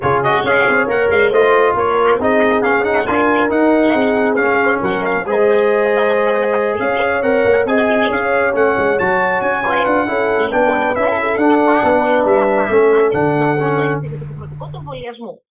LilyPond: <<
  \new Staff \with { instrumentName = "trumpet" } { \time 4/4 \tempo 4 = 137 cis''8 dis''8 f''4 fis''8 f''8 dis''4 | cis''4 dis''4 f''8 fis''8 gis''4 | fis''2 f''4 fis''8 f''8 | dis''2.~ dis''8 f''8~ |
f''8 fis''4 gis''4 f''4 fis''8~ | fis''8 a''4 gis''4 fis''4. | g''4 e''4 fis''2 | e''2 fis''2 | }
  \new Staff \with { instrumentName = "horn" } { \time 4/4 gis'4 cis''2 c''4 | ais'4 gis'2 ais'4~ | ais'4 gis'2 ais'4 | c''2.~ c''8 cis''8~ |
cis''4. dis''4 cis''4.~ | cis''2 b'4 a'4 | b'4. a'4. b'4~ | b'4 a'2. | }
  \new Staff \with { instrumentName = "trombone" } { \time 4/4 f'8 fis'8 gis'4 ais'4 f'4~ | f'4 dis'4 cis'8 dis'8 f'4 | dis'2 cis'2 | gis'1~ |
gis'8 ais'4 gis'2 cis'8~ | cis'8 fis'4. f'4 e'4 | d'4 e'4 d'2~ | d'4 cis'4 d'4 cis'4 | }
  \new Staff \with { instrumentName = "tuba" } { \time 4/4 cis4 cis'8 c'8 ais8 gis8 a4 | ais4 c'4 cis'4 d'4 | dis'4 c'4 cis'4 fis4 | gis2.~ gis8 cis'8~ |
cis'8 c'8 ais8 c'4 cis'4 a8 | gis8 fis4 cis'4 d'8 cis'4 | b4 cis'4 d'4 b4 | g4 a4 d2 | }
>>